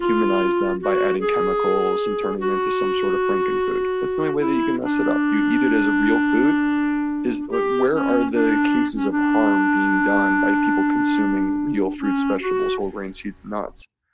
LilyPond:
\new Staff \with { instrumentName = "clarinet" } { \time 4/4 \tempo 4 = 150 f'2 fis'4 gis'4~ | gis'2 fis'2~ | fis'2. e'4 | d'1~ |
d'2~ d'8. g'4 cis'16~ | cis'8. d'4. cis'8 d'4~ d'16~ | d'1~ | d'2 cis'4 fis'4 | }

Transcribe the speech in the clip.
humanize them by adding chemicals and turning them into some sort of frankenfood. That's the only way that you can mess it up. You eat it as a real food. Is where are the cases of harm being done by people consuming real fruits, vegetables, whole grain seeds, nuts?